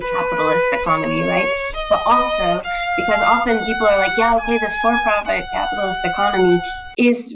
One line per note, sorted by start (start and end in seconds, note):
0.00 0.86 B4
0.86 1.73 C#5
1.73 2.60 D#5
2.64 3.46 F5
3.46 4.33 F#5
4.37 5.24 G#5
5.24 6.95 F#5